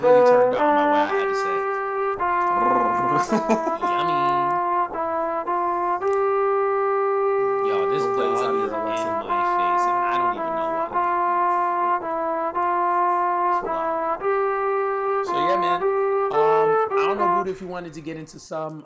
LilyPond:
\new Staff \with { instrumentName = "trombone" } { \time 4/4 \tempo 4 = 110 b4 d'4 g'2 | f'2 e'4 f'4~ | f'4 e'4 f'4 g'4~ | g'1 |
e'4 f'2 e'4 | f'2 e'4 f'4~ | f'4 e'4 g'2 | f'4 g'4 a'4 g'8 f'8 | }